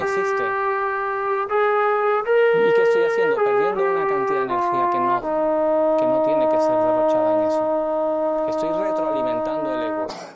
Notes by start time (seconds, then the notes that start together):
0.00 G4
1.49 G#4
2.25 A#4
3.36 G#4
3.75 G4
4.49 F4
5.21 D#4